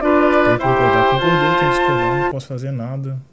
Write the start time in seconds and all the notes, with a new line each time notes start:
0.00 D4 F4 B4 D5
0.57 E4 G4 C5 G5
1.16 F4 A5